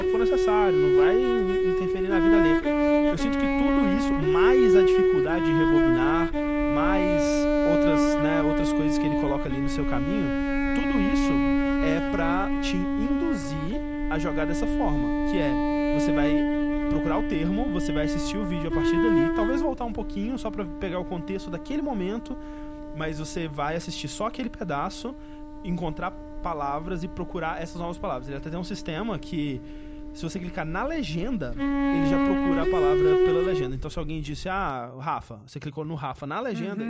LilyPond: \new Staff \with { instrumentName = "viola" } { \time 4/4 \tempo 4 = 57 fis'2 e'8 d'8 cis'4 | fis'4 e'4 d'2~ | d'4 cis'2.~ | cis'4 d'2.~ |
d'4.~ d'16 e'4 d'4~ d'16~ | d'1~ | d'1~ | d'2 cis'4 fis'4 | }